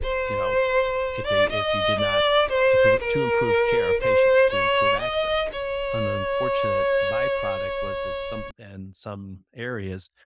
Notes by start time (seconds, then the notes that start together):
0.02 C5
1.24 D5
1.49 D#5
1.98 D5
2.49 C5
3.00 A#4
4.00 C5
4.50 C#5
4.99 D#5
5.52 C#5